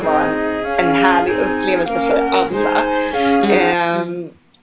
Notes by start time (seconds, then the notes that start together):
0.00 C4 D#4 G#4 D#5
0.63 C#4 F5
1.24 C4 D#4 G#5
1.84 A#3 C#4 A#4 F5
2.17 F#5
2.49 G#3 D#4 C5 G#5
3.11 C#4 G#4 F5
3.44 D#4 F#5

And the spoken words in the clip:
vara en, en härlig upplevelse för alla. Ehm,